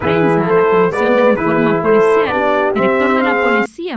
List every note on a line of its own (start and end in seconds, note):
0.00 0.47 E3
0.00 0.91 E4
0.00 0.44 G#4
0.00 0.42 B4
0.44 0.91 A3
0.44 0.90 A4
0.44 0.92 C5
0.91 1.37 G#3
0.91 1.36 B3
0.91 1.37 B4
0.91 1.36 D5
1.36 1.82 E3
1.36 2.28 E4
1.36 1.82 G#4
1.36 1.82 B4
1.82 2.28 A3
1.82 2.28 A4
1.82 2.26 C5
2.26 2.74 B3
2.26 2.74 D4
2.26 3.22 G4
2.26 2.71 D5
2.75 3.66 C4
2.75 3.20 E5
3.20 3.66 G#4
3.20 3.66 F5